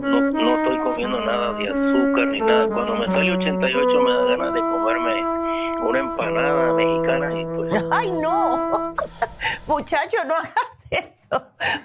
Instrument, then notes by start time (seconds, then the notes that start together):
bassoon
0.00 C#4
0.32 D#4
1.01 G#3
1.67 C#4
2.38 A3
2.68 G#3
3.06 F#3
3.71 B3
4.37 E4
6.20 E3
8.26 E4